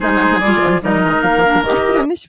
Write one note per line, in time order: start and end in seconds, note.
0.00 0.40 G#3
0.00 0.40 D#4
0.00 0.81 G#4
0.00 0.39 C5
0.39 0.60 G3
0.39 0.82 F4
0.39 0.80 D5
0.60 0.80 F3
0.81 1.02 G3
0.81 1.43 D#4
0.81 2.06 A#4
0.81 1.21 D#5
1.03 1.20 G#3
1.20 1.61 A#3
1.20 1.63 F5
1.44 1.64 D4
1.61 2.02 D#3
1.61 2.06 G4
1.61 2.06 D#5